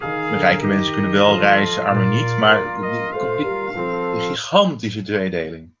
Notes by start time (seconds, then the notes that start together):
0.00 D#3 G#4 A#4 F5
0.32 D3
0.61 D#3 G4 D#5
1.24 F3 F4 A4
1.84 A#2 A#4 D5
2.48 A#3
2.82 D#5
3.12 A3 C5 F5
3.42 G3 A#4
3.74 F3 C4 A4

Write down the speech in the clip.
rijke mensen kunnen wel reizen, armen niet. Maar die komt niet, een gigantische tweedeling.